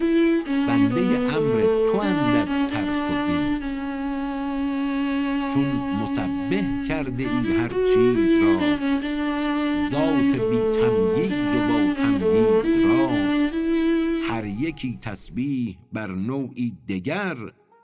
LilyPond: \new Staff \with { instrumentName = "viola" } { \time 4/4 \tempo 4 = 133 e'4 cis'4 b4 a4~ | a8 d'4 cis'8 d'2 | cis'1~ | cis'1 |
d'8 e'8 fis'4 e'4 d'8 cis'8 | d'2 cis'4 a4~ | a4 d'4. cis'8 a4 | e'4 d'4 e'2 | }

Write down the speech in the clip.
بنده امر تواند از ترس و بیم. چون مسبح کرده ای هر چیز را ذات بی تمییز و با تمییز را هر یکی تسبیح بر نوعی دگر